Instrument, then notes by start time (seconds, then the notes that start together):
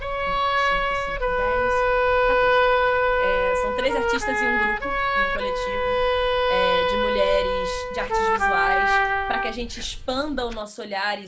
oboe
0.00 C#5
1.20 B4
3.88 A#4
4.21 G#4
4.80 C#5
5.39 B4
8.09 A4
8.38 G4